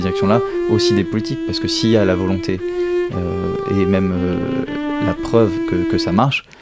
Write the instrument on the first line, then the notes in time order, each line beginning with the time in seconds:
viola
0.00 G4
0.51 F4
1.03 E4
2.59 F4
3.12 G4
4.12 C4
4.66 D4
5.16 E4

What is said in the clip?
direction-là, aussi des politiques, parce que s'il y a la volonté et même la preuve que, que ça marche,